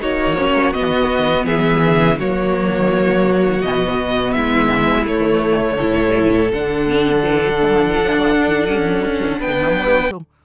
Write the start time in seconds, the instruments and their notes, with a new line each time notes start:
0.00 cello A#3, viola D#4, violin F#4 C#5
0.38 viola C#4
0.73 viola B3, cello B3, violin D#5
1.45 cello E3, violin G#4 E5
2.18 cello F#3, viola A#3, violin F#4 C#5
3.62 cello B2, viola B3, violin D#5
4.33 cello G#3, violin E4 E5
5.05 cello A3, viola A3, violin C#5
5.76 cello A2, viola E4, violin A4
6.52 cello D3, viola D4, violin F#5
7.96 cello D4
8.68 cello C#4
9.39 cello B3, violin B4 G5